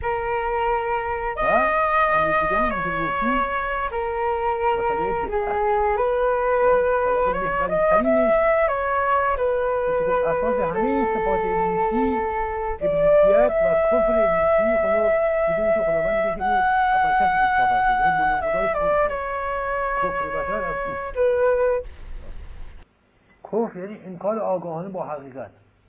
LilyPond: \new Staff \with { instrumentName = "flute" } { \time 4/4 \tempo 4 = 88 ais'2 dis''2 | cis''4.~ cis''16 ais'2 gis'16~ | gis'8. b'2 cis''8 dis''8 e''16~ | e''8. cis''4 b'2 a'16~ |
a'2~ a'8. d''4 e''16~ | e''1 | fis''2. e''8 d''8 | cis''2. b'4 | }